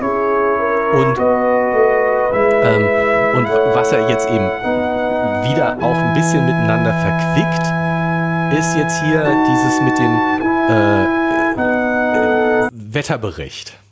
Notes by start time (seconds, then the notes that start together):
0.00 C#4 E4 G#4 C#5
0.59 A#4
1.15 B3 F#4 B4 D#5
1.72 A3
2.32 G#3 E4 E5
3.45 A3 C#5 F#5
4.60 B3 D#4 B4
5.78 E3 E4 G#5
9.23 D#4 F#4 A5
10.39 E4 G#5
11.55 B3 D#4 F#5
12.12 A4